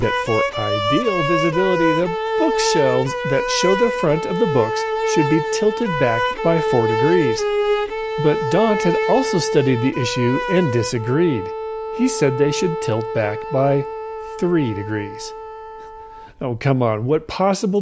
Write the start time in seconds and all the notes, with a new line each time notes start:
0.01 B4
0.25 C#5
0.52 D5
1.03 C#5
1.51 B4
2.05 A4
3.05 B4
4.08 A4
5.84 B4
6.37 A4
7.37 G#4
7.89 A4
9.92 B4
10.93 A4